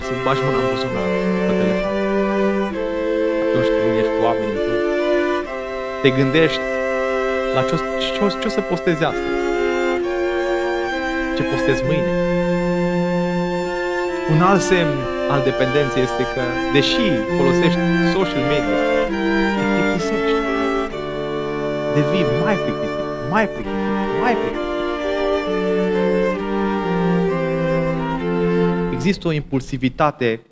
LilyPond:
<<
  \new Staff \with { instrumentName = "violin" } { \time 4/4 \tempo 4 = 66 e''4 d''2 c''4~ | c''4 d''4 e''2~ | e''2 f''4 g''4~ | g''8 gis''8 a''2.~ |
a''4 g''2 a''8 g''8 | f''4 g''8 f''8 e''4 d''4~ | d''2 ais'4 d''4~ | d''8 c''8 ais'4 c''8. ais'16 a'4 | }
  \new Staff \with { instrumentName = "violin" } { \time 4/4 c''2 b'4 a'4~ | a'4. b'8 c''2~ | c''2 gis'4 cis''4 | c''1 |
d''2 c''2 | d''8 c''8 ais'4 a'8 g'8 fis'4~ | fis'2 g'4 f'8 g'8 | a'4 g'2 f'4 | }
  \new Staff \with { instrumentName = "viola" } { \time 4/4 g'4 a'4 g'4 e'4~ | e'4 f'4 g'2~ | g'2 f'2 | e'4 f'2.~ |
f'2 e'4 f'8 e'8 | d'4 e'8 d'8 cis'4 a4~ | a2 d'2~ | d'2 c'2 | }
  \new Staff \with { instrumentName = "cello" } { \time 4/4 c'4 fis4 g4 a4~ | a4 d'4 c'2~ | c'2 cis'8 c'8 ais4 | c'4 f2 f'8 e'8 |
d'8 c'8 ais4 c'4 f4 | ais8 a8 g4 a4 d4~ | d2 g8 a8 ais4 | fis4 g8 f8 e4 f4 | }
>>